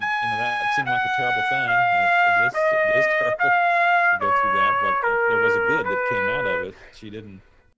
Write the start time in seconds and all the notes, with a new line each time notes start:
0.00 G#5
0.85 F#5
1.67 F5
2.53 D#5
3.39 F5
4.20 C#5
5.02 A#4
5.84 B4